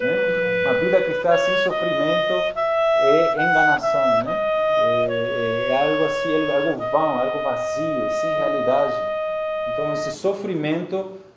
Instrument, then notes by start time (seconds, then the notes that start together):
clarinet
0.00 B4
1.28 C#5
1.69 D#5
2.54 E5
3.36 F#5
3.81 E5
4.24 D#5
5.07 C#5
6.78 D#5